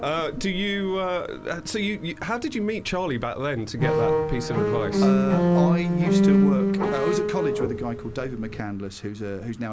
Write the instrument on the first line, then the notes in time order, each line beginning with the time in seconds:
double bass
0.00 D#4
3.79 D#3
4.55 G#3
4.93 G3
5.31 F3
6.05 G3
6.84 G#3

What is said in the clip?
Uh, do you? Uh, so you, you? How did you meet Charlie back then to get that piece of advice? Uh, I used to work. Uh, I was at college with a guy called David McCandless, who's a, who's now